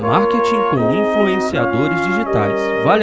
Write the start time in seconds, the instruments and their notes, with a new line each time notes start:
0.00 tuba A#3, trombone F4, horn A#4, trumpet C#5
0.76 tuba C4, trombone D#4, horn G#4, trumpet D#5
1.14 horn F#4
1.50 trombone C#4, tuba C#4, horn F4, trumpet F5
2.25 tuba G3, horn A#4, trumpet D#5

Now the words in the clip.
Marketing com influenciadores digitais. Vale